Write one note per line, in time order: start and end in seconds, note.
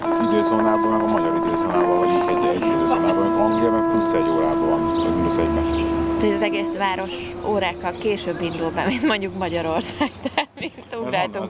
0.00 1.69 E4
1.69 2.54 F4
2.56 6.77 E4
6.77 10.11 F4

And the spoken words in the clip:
időzónában, meg a magyar időzónában vagyunk egy, egy időzónában, meg Anglia meg plusz egy órában van, vagy mínusz egyben. Tehát az egész város órákkal később indul be, mint mondjuk Magyarország, tehát mi Ez ugráltunk